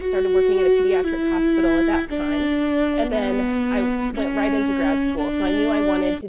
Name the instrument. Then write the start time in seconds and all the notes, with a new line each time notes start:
viola
0.00 F#4
1.03 E4
2.09 D4
3.10 B3
4.14 C#4
5.17 D4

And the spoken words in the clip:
started working at a pediatric hospital at that time. And then I went right into grad school. So I knew I wanted to